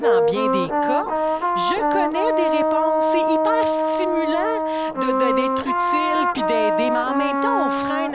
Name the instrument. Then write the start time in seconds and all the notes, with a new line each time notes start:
trombone
0.00 A#3
0.33 C4
0.69 D4
1.09 D#4
1.41 F4
1.79 D4
2.12 D#4
4.94 C4
5.65 F4
6.36 D#4
7.07 C#4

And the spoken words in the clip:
dans bien des cas, je connais des réponses. C'est hyper stimulant de, d'être utile puis d'aider, mais en même temps, on freine